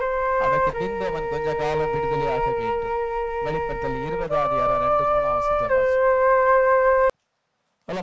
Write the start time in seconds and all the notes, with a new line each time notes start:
0.00 C5
0.73 A#4
4.29 D5
5.69 C5